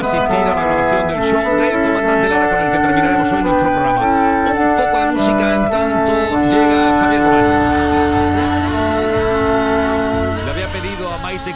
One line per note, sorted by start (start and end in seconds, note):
0.00 0.27 G#3
0.00 1.15 B3
0.00 0.28 B4
0.00 2.29 E5
0.27 0.56 F#3
0.27 0.55 A4
0.55 1.12 E3
0.55 1.12 G#4
1.12 1.41 A3
1.12 1.45 C#4
1.12 3.44 A4
1.43 1.70 B3
1.43 1.69 D4
1.69 1.98 C#4
1.69 1.98 E4
1.99 2.29 A3
1.99 2.27 C#4
2.29 2.82 D4
2.29 3.99 D4
2.29 3.43 F#5
2.82 3.40 C#4
3.42 3.99 B3
3.42 3.99 B4
3.42 4.54 G5
3.99 4.56 C#4
3.99 4.53 E4
3.99 5.13 A4
4.53 5.68 D4
4.53 5.13 D4
4.53 5.11 F#5
5.13 5.71 G3
5.13 5.69 B4
5.13 6.30 E5
5.69 6.29 A3
5.69 6.28 C#4
5.69 10.41 A4
6.28 8.72 D3
6.28 9.27 D4
6.28 8.70 F#5
8.70 10.44 A3
8.70 10.42 E5
9.27 10.42 C#4